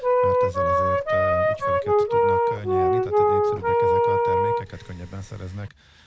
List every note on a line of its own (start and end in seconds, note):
0.00 0.51 B4
0.51 1.03 C#5
1.05 1.57 D#5
1.58 1.82 C#5
1.82 2.07 G#4
2.07 2.58 A#4
2.62 3.08 F#4
3.08 3.59 G#4
3.61 4.65 A#4